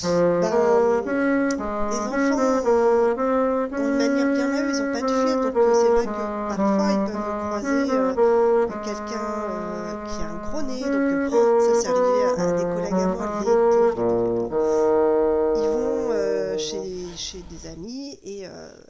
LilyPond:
\new Staff \with { instrumentName = "bassoon" } { \time 4/4 \tempo 4 = 114 f4 ais4 cis'4 gis4 | cis'8 c'8 ais4 c'4 cis'4~ | cis'4. c'4 ais4 gis8~ | gis8 g4 gis4 cis'8 c'8 ais8~ |
ais8 gis2.~ gis8~ | gis8 cis'4 ais4 b4 f8~ | f8 fis8 gis8 ais4 ais,4 dis8~ | dis1 | }